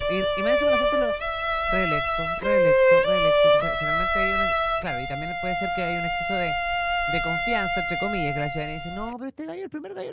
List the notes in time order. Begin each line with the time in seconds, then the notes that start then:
0.00 D5
1.20 E5
2.43 C5
3.03 D5
3.61 E5
4.87 F5